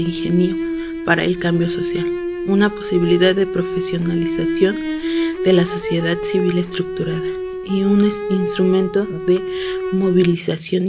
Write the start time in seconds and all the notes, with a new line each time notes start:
0.00 E4
1.34 F4
2.66 G#4
3.32 F#4
4.02 E4
4.68 D#4
5.00 E4
5.34 F#4
5.66 G#4
5.81 A4
5.98 G#4
6.68 F#4
7.68 G#4
9.01 F#4